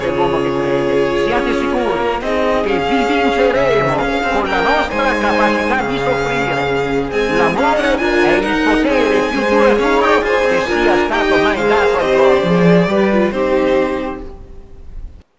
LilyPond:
<<
  \new Staff \with { instrumentName = "violin" } { \time 4/4 \tempo 4 = 135 cis''1~ | cis''4 dis''4 f''2 | e''4 f''4 g''4 gis''4~ | gis''4 f''2. |
gis''4 f''8 fis''8 gis''4 fis''4 | gis''2 f''8 g''8 gis''4~ | gis''4 g''4 f''4 dis''8 d''8~ | d''2 c''2 | }
  \new Staff \with { instrumentName = "violin" } { \time 4/4 gis'1 | ais'4 gis'2.~ | gis'2 ais'4 c''4~ | c''4 gis'2.~ |
gis'2 ais'2 | gis'4 c''4 cis''4 c''4 | ais'4 dis''4 c''2~ | c''4 b'4 g'2 | }
  \new Staff \with { instrumentName = "viola" } { \time 4/4 f'1~ | f'4 dis'4 cis'2~ | cis'2. dis'4~ | dis'4 cis'2. |
gis4 cis'8 dis'8 f'4 dis'4~ | dis'4 gis'2. | f'4 g'4 gis'4 g'4 | gis'4 g'8 f'8 dis'2 | }
  \new Staff \with { instrumentName = "cello" } { \time 4/4 cis2. cis'4 | ais4 c'4 cis'2 | cis4 cis'8 c'8 ais4 gis4~ | gis4 cis2. |
c'4 cis'4 d'4 dis'4 | c'4 gis4 cis'8 dis'8 f'8 c'8 | d'4 dis'4 gis8 ais8 c'4 | f4 g4 c'2 | }
>>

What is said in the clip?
dell'uomo che crede, siate sicuri che vi vinceremo con la nostra capacità di soffrire. L'amore è il potere più duraturo che sia stato mai dato agli uomini.